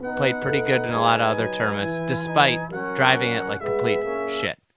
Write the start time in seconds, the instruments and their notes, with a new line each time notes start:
0.00 tuba B3, trombone D#4, horn B4, trumpet F#5
0.45 tuba A3
0.90 tuba G#3, trumpet G#5
1.36 tuba F#3
1.79 tuba E3, trombone E4
2.26 trombone D#4
2.69 tuba F#3, trombone C#4, horn A#4, trumpet F#5
3.60 tuba G#3, trombone B3, horn G#4, trumpet E5
4.04 tuba A#3, trombone C#4